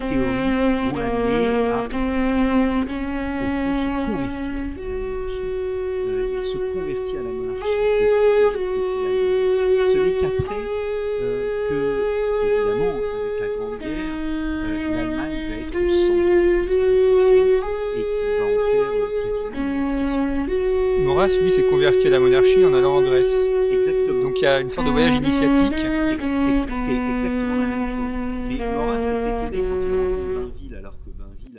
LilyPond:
\new Staff \with { instrumentName = "viola" } { \time 4/4 \tempo 4 = 63 c'4 ais4 c'4 cis'4~ | cis'4 fis'2. | gis'4 fis'2 gis'4~ | gis'2~ gis'8 dis'4.~ |
dis'8 f'4 fis'4 gis'4.~ | gis'8 cis'4 fis'2~ fis'8~ | fis'2 b8 cis'8 dis'8 cis'8 | b2 ais4 fis4 | }